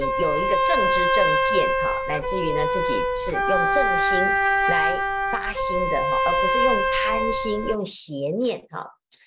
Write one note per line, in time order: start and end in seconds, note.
0.00 2.21 C5
2.21 3.32 B4
3.32 5.54 G4
5.55 7.75 C5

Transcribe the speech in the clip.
有一个正知正见哈，乃至于呢，自己是用正心来发心的哈，而不是用贪心、用邪念哈。